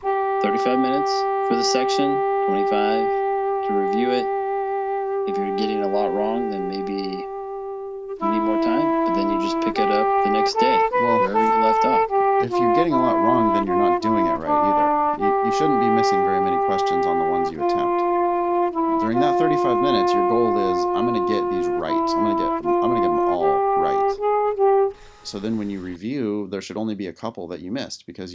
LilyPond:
\new Staff \with { instrumentName = "saxophone" } { \time 4/4 \tempo 4 = 77 g'1~ | g'1~ | g'2~ g'8 e'4.~ | e'8 g'4 a'8 b'8 a'4 g'8 |
f'8 e'4 f'8 e'8 d'4 g'8~ | g'2~ g'8 f'4. | e'8 f'2.~ f'8 | e'4 f'4 g'4 gis'8 g'8 | }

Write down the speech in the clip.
35 minutes for the section, 25 to review it. If you're getting a lot wrong, then maybe you need more time, but then you just pick it up the next day, well, wherever you left off. If you're getting a lot wrong, then you're not doing it right either. You, you shouldn't be missing very many questions on the ones you attempt. During that 35 minutes, your goal is I'm going to get these right. I'm going to get I'm going to get them all right. So then when you review, there should only be a couple that you missed because